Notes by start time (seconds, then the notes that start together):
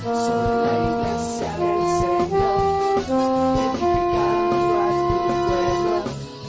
0.00 A#3
1.53 F4
2.27 G4
3.04 C4
3.76 F4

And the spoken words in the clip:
Soy la iglesia del Señor, edificando a tu pueblo,